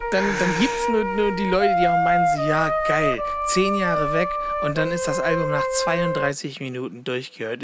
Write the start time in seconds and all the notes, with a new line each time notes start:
0.00 A#4
1.58 F5
2.36 D#5
3.16 D5
4.75 C5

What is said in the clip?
Dann, dann gibt es nur, nur die Leute, die auch meinen, sie, ja, geil, zehn Jahre weg und dann ist das Album nach 32 Minuten durchgehört.